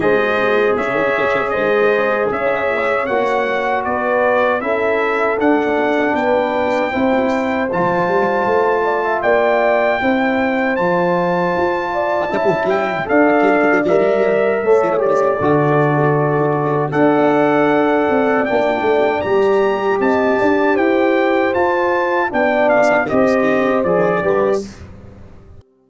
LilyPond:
<<
  \new Staff \with { instrumentName = "trumpet" } { \time 4/4 \tempo 4 = 78 dis''4 e''4 dis''4 e''4 | fis''4 d''4 e''4 fis''4 | g''2 a''2 | g''2 a''2~ |
a''8 g''8 f''4 e''4. d''8~ | d''2 fis''2 | g''4 ais''4 a''4 g''4 | a''4 g''8 f''8 dis''4 d''4 | }
  \new Staff \with { instrumentName = "horn" } { \time 4/4 c''4 cis''4 c''4 cis''4~ | cis''4 b'4 a'2 | b'4 c''2~ c''8 d''16 e''16 | d''4 c''2~ c''8 d''8 |
e''4 d''2 cis''4 | a'2 d''2~ | d''2 dis''8 d''8 c''4~ | c''4 d''4 c''4. b'8 | }
  \new Staff \with { instrumentName = "trombone" } { \time 4/4 gis'1 | fis'2 e'4 d'4~ | d'4 e'4 f'2~ | f'4 e'4 f'2 |
e'4 a'4 ais'4 a'8 g'8 | fis'2 a'2 | d'4 g'2. | f'4 d'4 g'4 gis'8 g'8 | }
  \new Staff \with { instrumentName = "tuba" } { \time 4/4 gis4 cis'4 gis4 cis'4 | ais4 b4 cis'4 d'4 | b4 c'4 f8 g8 a4 | ais4 c'4 f4 f'4 |
cis'4 d'4 g4 a4 | d2 d'4. c'8 | ais8 a8 g4 c'8 d'8 e'4 | f'4 b4 c'4 f8 g8 | }
>>